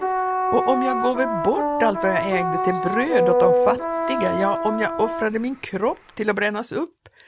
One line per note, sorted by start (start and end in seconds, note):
0.00 1.14 F#4
1.14 1.52 E4
1.55 1.93 D4
1.93 2.31 E4
2.31 3.06 F#4
3.06 3.78 B3
3.78 5.30 E4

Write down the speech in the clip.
Och om jag gåve bort allt vad jag ägde till bröd åt de fattiga, ja, om jag offrade min kropp till att brännas upp,